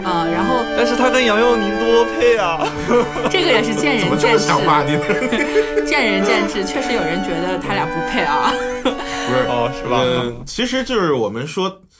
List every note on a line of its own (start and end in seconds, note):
0.00 2.37 A3
0.00 0.62 E4
0.00 1.20 D5
0.00 2.35 G5
0.62 1.20 D4
1.20 2.38 E4
1.20 2.37 C#5
2.37 5.31 D3
2.37 8.85 D4
2.37 7.64 A4
2.37 5.91 F#5
5.33 6.50 D4
5.95 6.50 E5
6.50 7.66 C#4
6.50 7.68 F#5
7.64 8.83 B3
7.64 8.82 B4
7.64 8.83 G5
8.83 10.03 A#3
8.83 10.03 C#4
8.83 10.03 C#5
8.83 10.00 F#5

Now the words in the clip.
啊，然后但是他跟杨佑宁多配啊。这个也是 见怎么这么仁见智，想骂你呢？见仁见智，确实有人觉得他俩不配啊。不是哦是吧呃，其实就是我们说，